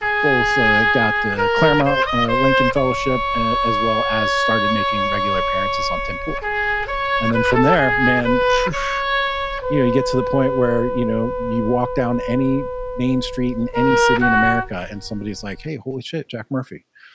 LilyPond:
\new Staff \with { instrumentName = "oboe" } { \time 4/4 \tempo 4 = 131 gis'2. ais'4 | c''8 dis''8 c''4 cis''2~ | cis''1~ | cis''2 gis'4 cis''4 |
b'8 a'8 gis'4 b'4 cis''4~ | cis''4 b'2.~ | b'1~ | b'2 ais'4 fis'4 | }